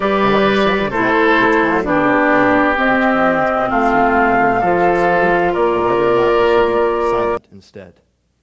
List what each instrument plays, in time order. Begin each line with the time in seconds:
0.00 bassoon G3, clarinet G4, oboe B4, flute D5
0.90 bassoon A3, clarinet E4, oboe A4, flute C5
1.82 bassoon B3, clarinet D4, oboe G4, flute D5
2.75 clarinet C4, bassoon C4, flute D#5
3.69 bassoon A3, oboe F4, flute F5
4.60 bassoon F3, clarinet F4, oboe A4
5.52 bassoon A#3, oboe A#4, flute D5